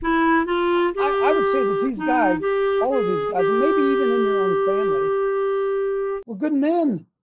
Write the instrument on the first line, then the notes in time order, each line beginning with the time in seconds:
clarinet
0.01 E4
0.45 F4
0.93 G4
1.96 D#4
2.39 G4
2.88 G#4
3.35 G4